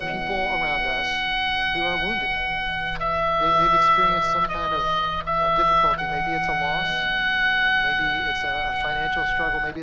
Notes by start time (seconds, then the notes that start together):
0.00 F#5
2.99 E5
4.48 D#5
5.26 E5
5.97 F#5